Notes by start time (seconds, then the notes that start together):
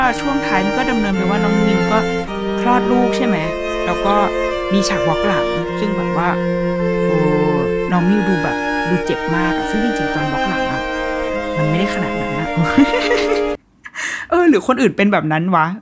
0.02 D#3 D4 A#4 G5
1.11 F3 C4 A4 F5
2.26 G3 G4 A#4 D#5
3.39 A3 F4 C5
4.50 A#3 D5
5.10 A#4
5.66 F3 C5
6.78 A4
7.90 D4 A#4 G#5
9.04 D#4 G5
9.60 D4
10.16 C4 C5
10.74 A#3
11.33 G#3 F5
12.43 A#3 D4 A#4
13.01 G#4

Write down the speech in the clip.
ช่วงท้ายมันก็ดำเนินไปว่าน้องมิวก็คลอดลูกใช่ไหมแล้วก็มีฉากบล็อกหลังซึ่งแบบว่าโอ้น้องมิวดูแบบดูเจ็บมากอะซึ่งจริง ๆ ตอนบล็อกหลังอะมันไม่ได้ขนาดนั้นนะเออ หรือคนอื่นเป็นแบบนั้นวะ